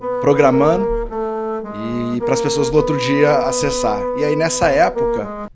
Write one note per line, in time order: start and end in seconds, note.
0.00 0.50 B3
0.50 1.05 A#3
1.10 1.62 A3
1.62 2.17 G#3
2.19 2.73 A#3
2.73 4.93 B3
4.93 5.21 A#3
5.22 5.48 G#3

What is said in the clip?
programando, e para as pessoas no outro dia acessar. E aí nessa época